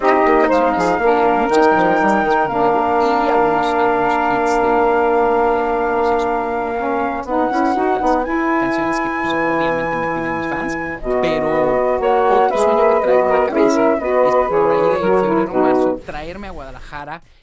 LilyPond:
<<
  \new Staff \with { instrumentName = "flute" } { \time 4/4 \tempo 4 = 120 dis''4 f''2 g''4~ | g''4 f''2.~ | f''1~ | f''2~ f''8 fis''4.~ |
fis''8 gis''2.~ gis''8~ | gis''2 dis''2 | fis''4 e''4 dis''4 e''4 | dis''4 cis''2 b'4 | }
  \new Staff \with { instrumentName = "saxophone" } { \time 4/4 g'4 c''8 gis'8 ais'2~ | ais'1~ | ais'1~ | ais'2~ ais'8 b'4.~ |
b'1~ | b'1 | cis''4 b'4. ais'8 gis'8 ais'8 | b'2 ais'4 fis'4 | }
  \new Staff \with { instrumentName = "saxophone" } { \time 4/4 dis'2 d'4 dis'4~ | dis'4 d'2.~ | d'1~ | d'4. cis'4 dis'8 e'8 fis'8 |
dis'8 e'2.~ e'8~ | e'2 fis'2~ | fis'4 gis'4 fis'4 e'4 | fis'4 gis'4 fis'8 e'8 dis'4 | }
  \new Staff \with { instrumentName = "bassoon" } { \time 4/4 c'8 ais8 gis8 f8 ais4 dis8 f8 | g8 dis8 ais2.~ | ais1~ | ais2~ ais8 b8 cis'8 dis'8 |
b8 e'2 e4.~ | e2 b,4 b4 | ais4 gis8 ais8 b4 cis'4 | b4 e4 fis4 b,4 | }
>>